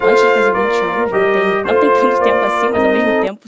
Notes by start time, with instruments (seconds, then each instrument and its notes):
0.00 tuba A3, trombone F4, horn C5, trumpet F5
0.53 tuba A#3, horn A#4, trumpet D5
1.12 tuba G3, trombone G4, trumpet D#5
1.64 tuba A3, trombone F4, horn C5, trumpet C5
2.18 tuba A#3, trumpet D5
2.48 horn A#4
2.72 tuba C4, trombone D#4, trumpet D#5
3.03 horn A4